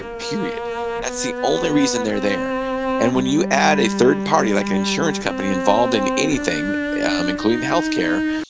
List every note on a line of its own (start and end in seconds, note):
0.00 1.03 A#3
1.03 2.08 B3
2.11 3.13 C4
3.13 5.23 G3
5.24 6.29 C4
6.34 7.38 D4
7.38 8.43 D#4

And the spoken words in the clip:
Period. That's the only reason they're there. And when you add a third party like an insurance company involved in anything, um, including healthcare,